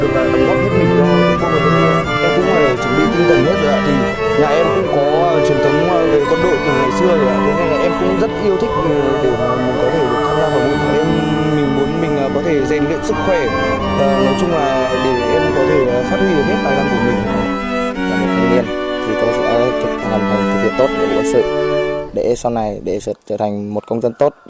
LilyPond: <<
  \new Staff \with { instrumentName = "violin" } { \time 4/4 \tempo 4 = 87 c''4. d''8 e''4 f''8 e''8 | f''8 g''8 e''2 d''4~ | d''4 fis''4 e''2 | fis''1~ |
fis''2. g''4 | ais''4 a''2 g''4~ | g''4 e''4 fis''8 e''8 d''4~ | d''4 e''2 d''4 | }
  \new Staff \with { instrumentName = "violin" } { \time 4/4 g'4 a'8 b'8 cis''4 d''8 cis''8 | d''2 cis''4 a'4~ | a'4 b'2 a'4~ | a'1~ |
a'2. ais'8 c''8 | d''4 dis''4 d''8 c''8 b'4~ | b'2 ais'4 fis'4~ | fis'4 b'4 a'2 | }
  \new Staff \with { instrumentName = "viola" } { \time 4/4 e'4 f'4 g'4 a'4 | g'8 f'8 ais'4 a'8 g'8 fis'4~ | fis'8 e'8 d'2 cis'4 | d'1~ |
d'1 | g'2 fis'4 d'4~ | d'4 cis'8 b8 cis'4 d'4~ | d'2 cis'4 fis'4 | }
  \new Staff \with { instrumentName = "cello" } { \time 4/4 c'4 f4 e4 d4 | ais4 g4 a4 d4 | d'8 c'8 b8 a8 g4 a4 | d1~ |
d2 d'4 ais8 a8 | g4 c'4 d'4 g4~ | g2 fis4 b4~ | b8 a8 g4 a4 d4 | }
>>